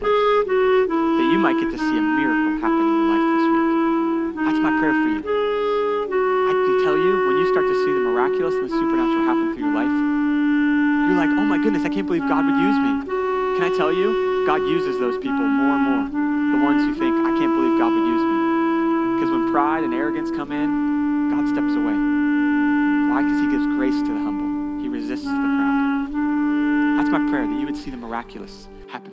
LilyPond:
\new Staff \with { instrumentName = "clarinet" } { \time 4/4 \tempo 4 = 69 gis'8 fis'8 e'4 dis'4 e'4~ | e'4 dis'4 gis'4 fis'4~ | fis'2 e'4 d'4~ | d'2 cis'4 fis'4~ |
fis'4. cis'4 d'4 e'8~ | e'2.~ e'8 d'8~ | d'1~ | d'4 cis'4 d'2 | }